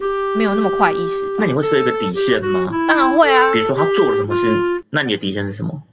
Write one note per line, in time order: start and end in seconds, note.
0.00 1.59 G4
1.59 2.13 A4
2.13 2.39 G4
2.39 2.66 F#4
2.68 3.21 E4
3.21 3.74 A4
3.74 4.27 G4
4.27 4.80 F4